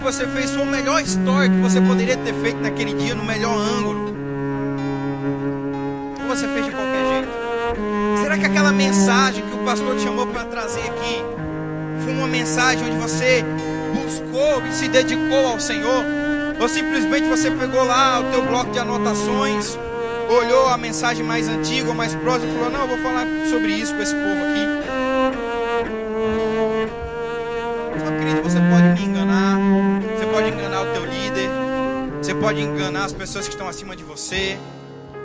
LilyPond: \new Staff \with { instrumentName = "cello" } { \time 4/4 \tempo 4 = 58 cis'4 fis4 cis4 gis4 | cis2 cis'8 c'8 ais8 gis8 | g4 gis4 ais4 dis4~ | dis2 dis'4 d'4 |
dis'4 c'4 gis4 ais4 | dis2 dis'4 d'4 | c'8 ais8 a4 ais4 dis8 f8 | g4 a8 ais8 c'4 d4 | }